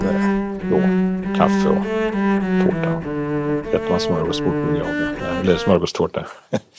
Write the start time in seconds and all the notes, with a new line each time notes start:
0.00 G3
0.62 F#3
1.25 G3
1.83 A3
2.13 G3
2.41 F#3
2.71 E3
3.04 D3
3.64 A3
4.26 D3
4.83 D4
5.19 C4
5.45 A#3